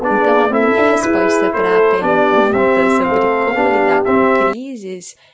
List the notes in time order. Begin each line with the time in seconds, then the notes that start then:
0.00 B3 D4 G#4 D5
0.49 C4 E4 A4 E5
0.77 D4
1.02 E4 G#4 B4
1.53 A3 A4 C5
1.99 B3 D4 G4 D5
2.52 C4 E5
3.03 A3 A4 F5
3.54 B3 D4 G4
4.04 C4 E5